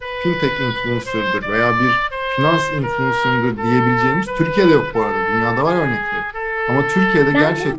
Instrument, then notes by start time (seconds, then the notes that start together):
oboe
0.00 B4
1.05 C5
1.41 D5
2.10 C5
2.82 A#4
3.56 A4
4.26 B4
4.93 A4
5.65 G#4
6.33 A4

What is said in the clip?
fintech influencer'dır veya bir finans influencer'dır diyebileceğimiz Türkiye'de yok bu arada. Dünyada var örnekleri. Ama Türkiye'de ben gerçekten...